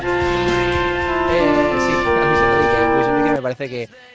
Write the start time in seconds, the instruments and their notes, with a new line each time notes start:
0.00 clarinet F4, bassoon F4, oboe C5, flute A5
1.06 bassoon E4
1.38 bassoon D4, oboe D5
1.69 bassoon C4
2.03 bassoon A#3, flute G5
2.72 clarinet E4
3.05 clarinet D4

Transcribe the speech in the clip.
Eh, sí, a Luis Enrique. Luis Enrique me parece que,